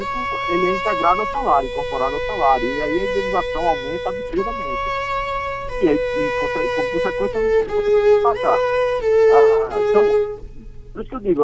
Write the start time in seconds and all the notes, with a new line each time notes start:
0.00 C#5
1.33 B4
4.37 C#5
5.68 B4
7.33 A4
7.68 G#4
8.35 B4
9.01 A4
9.70 G#4